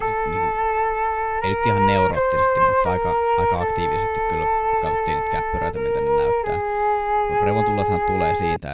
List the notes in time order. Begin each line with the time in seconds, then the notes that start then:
0.00 A4
1.41 A#4
2.15 C5
2.84 A#4
3.59 A4
5.74 A#4
6.43 G#4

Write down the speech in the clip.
sit niin, ei nyt ihan neuroottisesti, mutta aika, aika aktiivisesti kyllä katsottiin niitä käppyröitä, miltä ne näyttää. Kun revontulothan tulee siitä,